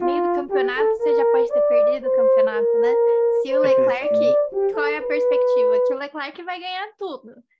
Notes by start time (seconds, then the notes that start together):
0.00 F4
0.49 G4
0.75 A4
0.99 A#4
1.49 D5
2.02 C5
2.51 A#4
3.47 C5
4.01 D5
4.52 G4
4.73 A4
5.00 B4